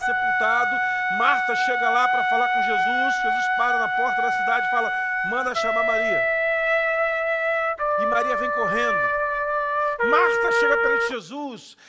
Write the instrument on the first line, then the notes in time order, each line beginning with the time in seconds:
trumpet
0.00 F#5
5.54 E5
7.78 D5
9.98 A#4